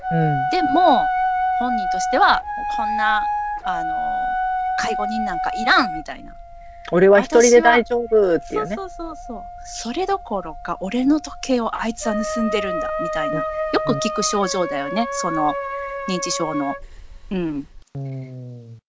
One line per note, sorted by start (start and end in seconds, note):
0.00 2.40 F#5
2.40 3.60 G#5
3.62 6.01 F#5
6.01 12.01 F5
12.01 14.41 D#5
14.41 16.81 C#5